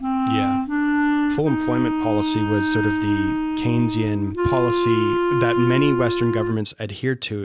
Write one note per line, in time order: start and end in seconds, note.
0.00 0.67 C4
0.67 1.40 D4
1.43 4.34 D#4
4.34 6.54 F4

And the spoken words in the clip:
Yeah full employment policy was sort of the Keynesian policy that many Western governments adhered to